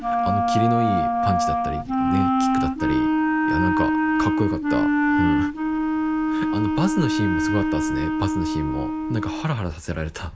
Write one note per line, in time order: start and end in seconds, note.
0.00 1.85 A#3
1.85 2.75 C4
2.75 4.60 D#4
4.60 5.52 D4
5.53 9.45 D#4